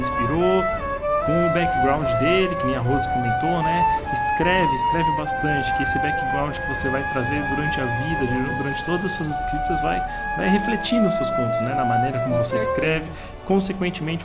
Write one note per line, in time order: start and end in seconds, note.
0.00 0.38 C#5
0.39 0.79 E5
0.79 1.00 C#5
1.01 1.21 D5
1.21 1.57 E5
1.57 1.97 F#5
2.01 2.39 E5
2.39 2.79 C#5
2.84 3.59 F#5
3.59 4.00 A5
4.04 4.40 G#5
4.40 5.21 A#5
5.24 6.45 G5
6.46 9.27 G#5
9.27 10.06 F#5
10.06 10.87 G#5
10.88 11.68 E5
11.69 12.09 F#5
12.10 12.28 E5
12.28 12.48 D5
12.49 12.89 C5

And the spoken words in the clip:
inspirou, com o background dele, que nem a Rose comentou, né? Escreve, escreve bastante, que esse background que você vai trazer durante a vida, durante todas as suas escritas, vai, vai refletir nos seus contos, né? Na maneira como Com você certeza. escreve. Consequentemente,